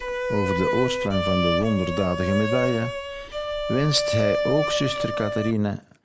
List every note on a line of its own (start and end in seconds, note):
0.00 1.10 B4
1.10 1.63 D5
1.63 3.28 C#5
3.31 5.51 D5